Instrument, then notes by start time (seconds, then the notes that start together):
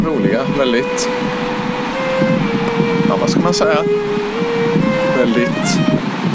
violin
0.01 B4
1.92 C5
2.39 A#4
3.40 G#4
4.32 A#4
4.79 C5
5.29 C#5
5.52 D#5
5.62 F5
5.74 D#5